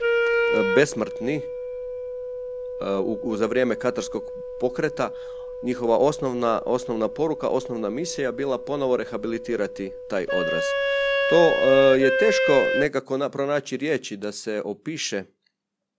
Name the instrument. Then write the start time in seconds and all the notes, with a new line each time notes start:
clarinet
0.00 A#4
0.81 B4
10.28 C#5
12.00 C5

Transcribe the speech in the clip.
besmrtni u, za vrijeme katarskog pokreta njihova osnovna, osnovna poruka, osnovna misija bila ponovo rehabilitirati taj odraz. To e, je teško nekako na, pronaći riječi da se opiše